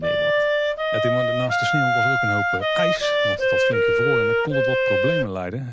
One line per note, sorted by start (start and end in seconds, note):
0.01 0.76 D5
0.76 1.48 D#5
1.48 2.60 F5
2.60 2.98 D#5
3.00 3.38 D5
3.39 3.72 C5
3.72 4.47 A#4
4.50 5.25 C5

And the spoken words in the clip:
Nederland. Ja, naast de sneeuw was er ook een hoop eh, ijs, want het had flink gevroren en dan kon het wat problemen leiden.